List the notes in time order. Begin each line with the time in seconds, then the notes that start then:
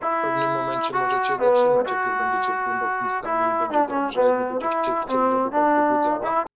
0.01 E4
0.93 F#4
1.39 B3
1.85 F#4
3.24 E4
3.70 D4
3.89 C#4
4.15 B3
4.60 E4
5.07 C4
5.51 D4
6.23 E4